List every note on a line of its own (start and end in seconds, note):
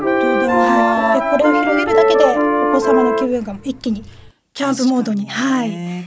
0.00 0.48 E4
0.00 0.47 G4
0.00 0.73 C5
0.00 0.48 G5
0.48 0.96 F4
0.48 0.95 F4
0.48 1.18 A5
0.74 0.96 D5
0.95 1.39 C#4
0.95 1.42 E4
0.95 1.41 E5
1.19 1.42 G5
1.39 1.86 D4
1.39 1.65 F4
1.39 1.64 A4
1.39 1.89 F5
1.65 1.86 G4
1.65 1.90 D5
1.86 2.33 A3
1.86 2.32 A4
1.86 2.35 C#5
1.86 2.13 E5
2.13 2.81 D5
2.33 2.79 D4
2.33 2.82 F4
2.33 3.28 A4
2.81 3.31 A3
2.81 3.28 E4
2.81 3.28 C5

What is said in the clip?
当だ、はい、でこれを広げるだけでお子様の気分が一気にキャンプモードに、はい、